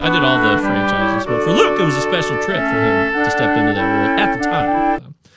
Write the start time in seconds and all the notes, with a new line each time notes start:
0.00 B3 D4 F#4 B4
0.34 A3
0.60 G3 G4
0.96 E4 C#5
1.23 D3 F#4 A4 D5
2.49 A3 C#4 E5
3.11 D4 F#5
3.74 C#4 E4 G5
4.37 D4 F#5
4.66 E4 G5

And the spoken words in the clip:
I did all the franchises. But for Luke, it was a special trip for him to step into that world at the time. So,